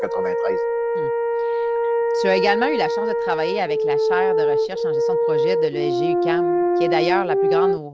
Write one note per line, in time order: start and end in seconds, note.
0.00 3.62 A#4
3.65 4.68 A4
4.72 5.72 A#4
5.72 7.25 F4
7.25 7.77 G4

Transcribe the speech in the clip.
93. Tu as également eu la chance de travailler avec la chaire de recherche en gestion de projet de l'EGUCAM, qui est d'ailleurs la plus grande